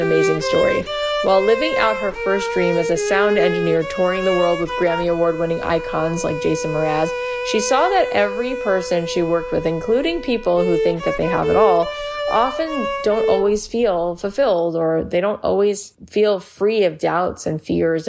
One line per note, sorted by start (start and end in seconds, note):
0.00 0.40 G4
0.40 0.82 C5
0.86 1.27 D5
1.27 2.11 C5
2.14 2.94 A#4
2.94 3.78 G#4
3.80 4.65 C#5
4.65 4.84 B4
4.84 5.06 A#4
5.06 10.54 B4
10.54 10.96 A4
10.99 11.20 C#5
11.21 11.42 B4
11.42 11.82 A4
11.82 12.65 D5
12.65 13.08 C#5
13.10 13.52 A4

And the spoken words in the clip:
amazing story. While living out her first dream as a sound engineer touring the world with Grammy award winning icons like Jason Mraz, she saw that every person she worked with, including people who think that they have it all, often don't always feel fulfilled or they don't always feel free of doubts and fears